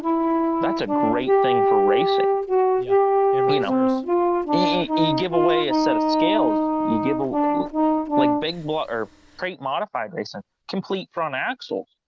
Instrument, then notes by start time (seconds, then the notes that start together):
saxophone
0.00 E4
0.84 D4
1.24 G4
2.45 F#4
2.85 G4
3.64 C4
4.04 F4
4.44 D4
4.85 D#4
5.27 F4
5.65 D#4
7.28 D4
7.70 D#4
8.07 D4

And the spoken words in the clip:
That's a great thing for racing. Yeah, and racers. You, you, give away a set of scales. You give a like big block or crate modified racing, complete front axles,